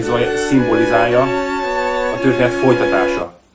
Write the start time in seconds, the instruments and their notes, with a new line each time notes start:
0.00 cello D4, viola F#4, violin A4 F#5
0.55 violin B4 G#5
1.08 cello C#4, violin C#5 A5
1.63 cello B3
2.15 cello C#4, viola F4, violin G#5
2.68 violin B4